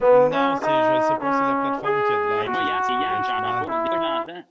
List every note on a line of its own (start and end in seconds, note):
0.01 0.31 B3
0.31 0.61 C#4
0.62 1.20 D#4
1.20 1.81 C#4
1.84 2.45 G#4
2.46 3.67 F#4
3.67 4.26 E4